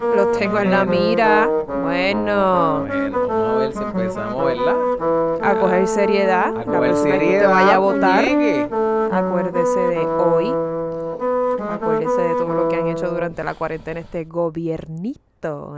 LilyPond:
\new Staff \with { instrumentName = "bassoon" } { \time 4/4 \tempo 4 = 145 ais4 gis8 fis8 f4 dis4 | cis4 gis,4 cis4 cis'8 b8 | a4 gis8 fis8 gis8 e8 b4 | e4 a2. |
d2. cis'4 | d'4 a4 fis4 b4 | e2. b4 | gis8 a8 b4 e2 | }